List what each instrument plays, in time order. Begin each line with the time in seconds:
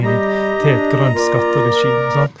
0.00 bassoon G3, clarinet G4 A#5, saxophone D#5
0.59 bassoon D4
1.12 bassoon A#3, clarinet F4, saxophone D5
1.72 clarinet A#4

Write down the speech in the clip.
i, til et grønt skatteregime.